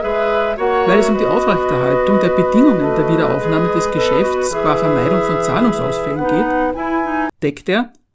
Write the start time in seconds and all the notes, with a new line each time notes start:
0.00 G#3 G#4 B4 E5
0.56 A#3 F#4 C#5 F#5
0.86 E5
1.12 B3 B4 D#5
2.80 A3
3.37 G#3 G#4
3.92 B3 A4
4.21 F#4
4.49 E3 G#4 E5
6.15 B3 D#4 F#5
6.74 E4 G#5
7.02 D#4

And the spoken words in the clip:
Weil es um die Aufrechterhaltung der Bedingungen der Wiederaufnahme des Geschäfts qua Vermeidung von Zahlungsausfällen geht, deckt er